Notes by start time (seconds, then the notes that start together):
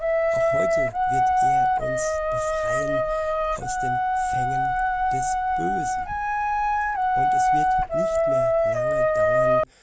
0.00 E5
0.92 F#5
1.79 D#5
3.59 F#5
6.05 G#5
6.95 F#5
7.89 E5
8.74 D#5